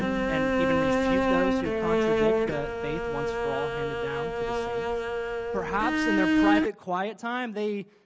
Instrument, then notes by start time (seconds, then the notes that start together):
cello
0.00 C4
1.64 A3
2.50 A#3
5.80 D#4